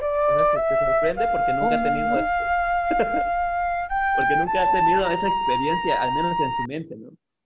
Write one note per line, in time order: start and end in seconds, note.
0.00 0.56 D5
0.56 1.11 E5
1.15 3.89 F5
3.89 4.44 G5
4.45 5.01 A5
5.03 6.65 A#5